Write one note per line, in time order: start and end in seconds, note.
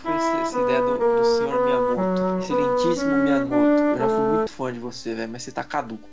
0.04 0.52 E4
0.52 0.98 B3
0.98 1.48 A#3
1.49 1.96 B3
1.96 2.45 F#3
2.49 2.95 B3
2.95 3.45 C#4
3.50 3.98 D4
3.98 4.47 A3